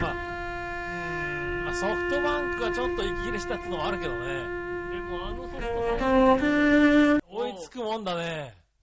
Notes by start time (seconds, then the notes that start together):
0.00 F4
5.60 A#3
5.99 C4
6.40 D4